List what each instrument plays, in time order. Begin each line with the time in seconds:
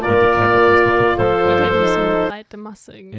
0.00 bassoon A#2, horn F4, clarinet A#4, oboe D5
1.16 bassoon F3, clarinet A4, oboe C5
1.74 horn D#4